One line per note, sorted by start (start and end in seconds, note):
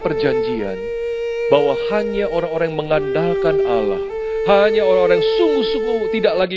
0.00 0.58 A4
0.58 2.91 A#4
2.91 4.09 G4
4.09 6.44 A4